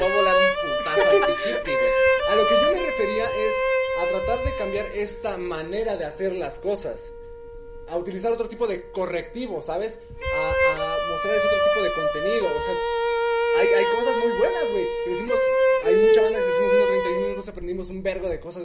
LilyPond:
\new Staff \with { instrumentName = "violin" } { \time 4/4 \tempo 4 = 110 cis''4 d''2 c''4 | d''4 c''2.~ | c''4 ais'2.~ | ais'1~ |
ais'2~ ais'8. c''4 d''16~ | d''2~ d''8. ais'4~ ais'16~ | ais'1 | c''4 a'4 b'2 | }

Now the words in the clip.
voy a volar un putazo al pichipi, güey. A lo que yo me refería es a tratar de cambiar esta manera de hacer las cosas. A utilizar otro tipo de correctivo, ¿sabes? A, a mostrarles otro tipo de contenido. O sea, hay, hay cosas muy buenas, güey. Que decimos, hay mucha banda que decimos viendo 31 minutos aprendimos un vergo de cosas